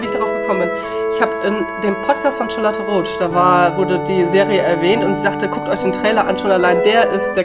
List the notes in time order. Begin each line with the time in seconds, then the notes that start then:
0.00 G#3 E4 B4 E5
0.81 A3 A4 C#5
3.29 D3 D4 F#5
4.93 D4
5.74 B3 B4
6.58 G#3 B3 E5
6.98 D5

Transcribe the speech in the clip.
wie ich darauf gekommen bin. Ich habe in dem Podcast von Charlotte Roach, da war, wurde die Serie erwähnt und sie sagte, guckt euch den Trailer an, schon allein der ist der